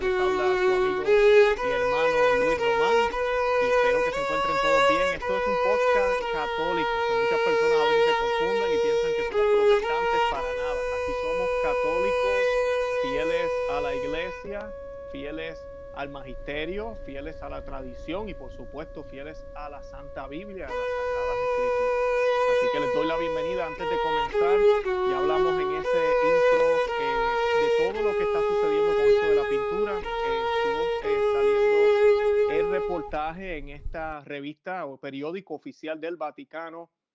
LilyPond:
\new Staff \with { instrumentName = "violin" } { \time 4/4 \tempo 4 = 58 fis'4 gis'8 b'4 ais'8 b'4 | cis''4 b'4 ais'2~ | ais'4 gis'8 ais'8 b'2~ | b'2 cis''2~ |
cis''1 | b'2. ais'8 gis'8 | fis'4 b'4 ais'4 gis'4~ | gis'4 ais'4 gis'2 | }